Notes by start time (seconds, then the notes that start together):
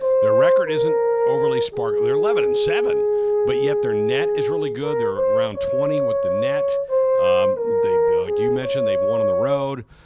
0.00 C5
0.66 A#4
1.72 G#4
4.82 A#4
5.15 C5
5.54 C#5
6.88 C5
7.56 A#4
8.25 G#4
8.61 C#5